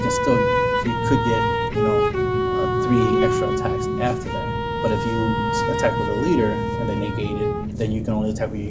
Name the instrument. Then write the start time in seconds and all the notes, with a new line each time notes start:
violin
0.00 B4
0.86 A#4
1.74 G#4
2.13 F#4
4.26 A#4
7.22 G#4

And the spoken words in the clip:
can still so you could get, you know, uh, three extra attacks after that. But if you attack with a leader and they negate it, then you can only attack with your